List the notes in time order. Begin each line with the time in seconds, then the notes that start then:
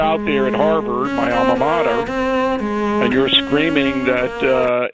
0.00 G#3
1.05 C#4
1.31 C4
1.56 A#3
2.07 C4
2.59 G#3
3.14 C#4
4.17 A#3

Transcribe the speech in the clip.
out there at Harvard, my alma mater, and you're screaming that uh,